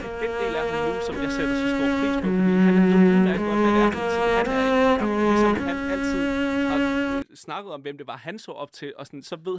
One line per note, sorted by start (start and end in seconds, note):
0.00 1.11 A#3
1.15 2.22 C#4
2.22 3.33 F#3
3.37 3.92 G#3
3.93 4.45 A#3
4.45 4.99 C4
4.99 5.55 G#3
5.58 7.22 C#4